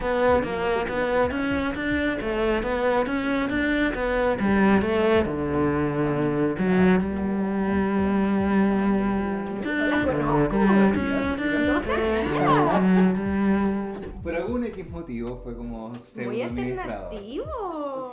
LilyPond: \new Staff \with { instrumentName = "cello" } { \time 4/4 \tempo 4 = 137 b4 ais4 b4 cis'4 | d'4 a4 b4 cis'4 | d'4 b4 g4 a4 | d2. fis4 |
g1~ | g2 d'4 d4 | g4 cis'4 d'4 a4 | d4 fis4 g2 | }